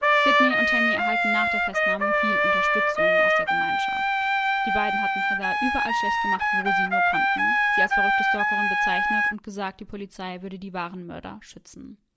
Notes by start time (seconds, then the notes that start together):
0.01 D5
0.50 D#5
0.98 F5
1.73 D#5
1.99 D5
2.95 D#5
3.46 G5
5.41 G#5
5.88 A#5
6.39 G#5
6.64 G5
6.91 F5
7.13 G5
7.38 G#5
7.90 G5
8.37 G#5